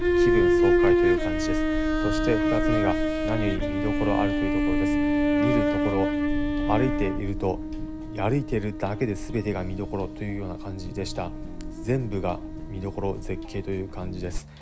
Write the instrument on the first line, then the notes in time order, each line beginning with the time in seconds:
viola
0.00 F4
1.17 D#4
3.59 D4
7.18 D#4